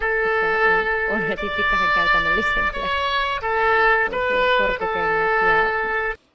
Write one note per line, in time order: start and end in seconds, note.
0.00 1.36 A4
1.36 2.72 D5
2.72 3.41 C#5
3.41 4.09 A4
4.11 4.79 B4
4.79 6.15 A4